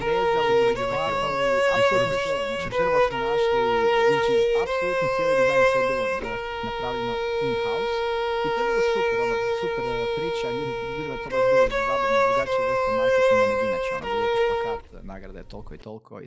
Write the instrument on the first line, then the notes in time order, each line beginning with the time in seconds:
violin
0.00 A#4
0.75 C#5
2.71 B4
3.10 A#4
4.65 C5
6.23 A#4
11.30 C5
11.70 C#5
12.45 C5
14.02 A#4